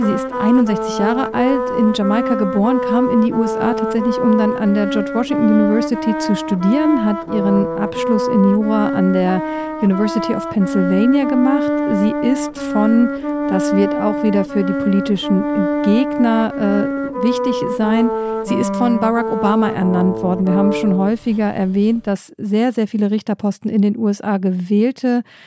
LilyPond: \new Staff \with { instrumentName = "bassoon" } { \time 4/4 \tempo 4 = 91 c'8 b8 a4 b4 c'4 | b4 a4 b4 cis'4 | d'4 dis'4 e'4 e4 | b4 cis'4 dis'4 e'4 |
cis'4 d'2 cis'4 | d'2 cis'4 d'4~ | d'4 cis'4 b4 a4 | g4 a4 a,4 d4 | }